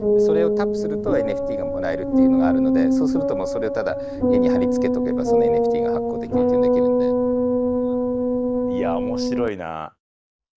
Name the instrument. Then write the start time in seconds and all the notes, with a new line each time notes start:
tuba
0.00 G#3
1.07 C#4
2.11 C4
3.14 C#4
4.20 B3
5.24 A#3
6.32 B3